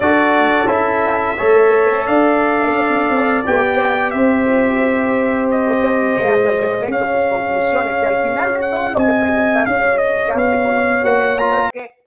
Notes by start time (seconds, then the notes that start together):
0.00 D4 F#4 A4 D5
0.66 C#4 E4 E5
1.37 A3 A4 C#5
2.06 D4 D5 F5
3.09 C4
3.46 B3 G4 G5
4.10 C4 C5 E5
5.50 D#5
6.21 G#3 G#4
6.87 C#4 C#5 F5
8.61 F#5
8.95 C4 D#5 G#5
9.65 C#4 C#5 F5
9.97 D#5
10.34 B3 F5
11.02 A#3 F#4 F#5
11.38 F4 A#5